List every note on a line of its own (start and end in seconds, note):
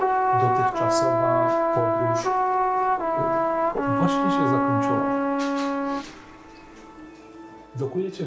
0.00 0.72 F#4
0.72 2.24 E4
2.24 2.99 F#4
2.99 3.75 E4
3.77 6.05 C#4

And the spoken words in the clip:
Dotychczasowa podróż y, właśnie się zakończyła. Dokujecie